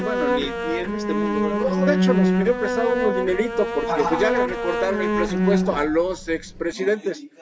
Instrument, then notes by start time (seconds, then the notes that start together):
cello
0.00 B3
0.43 A#3
0.86 G#3
1.66 F#3
2.46 B3
3.29 A#3
4.08 B3
4.49 A#3
4.88 G#3
5.29 F#3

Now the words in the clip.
Bueno, ni, ni en este mundo, ¿verdad? No, de hecho nos pidió prestado un dinerito porque pues ya le recortaron el presupuesto a los expresidentes.